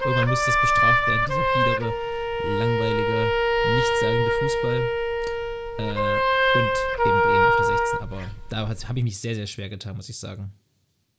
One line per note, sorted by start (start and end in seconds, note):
0.00 0.26 C5
0.26 1.29 D5
1.29 1.80 C5
1.81 5.94 A#4
5.95 6.98 C5
6.98 8.01 A#4